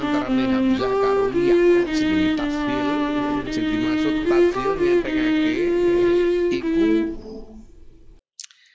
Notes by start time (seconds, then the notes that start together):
0.00 D4
0.25 C4
0.78 G4
1.33 F4
1.86 D#4
2.37 D4
3.46 D#4
4.25 F4
4.53 G4
4.78 F4
5.06 D#4
5.54 F4
6.62 E4